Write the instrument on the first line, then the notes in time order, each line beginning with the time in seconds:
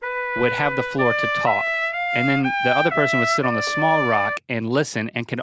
trumpet
0.02 B4
0.98 D5
1.46 E5
1.93 F5
2.43 G5
2.90 E5
3.42 D5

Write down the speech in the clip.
would have the floor to talk and then the other person would sit on the small rock and listen and could